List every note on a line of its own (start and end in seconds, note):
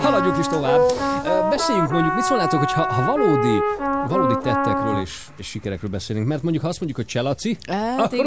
0.00 0.63 C#4
0.65 0.96 B3
0.97 1.24 C#4
1.24 1.56 D#4
1.58 1.89 E4
1.90 3.16 F#4
3.16 3.78 G#4
3.78 4.09 C#4
4.11 4.42 C4
4.42 5.06 C#4